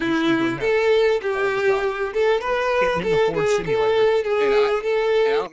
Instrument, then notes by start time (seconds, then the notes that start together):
violin
0.00 E4
0.60 A4
1.22 G4
2.13 A4
2.40 B4
3.03 A4
3.34 G#4
3.66 A4
4.23 G#4
4.83 A4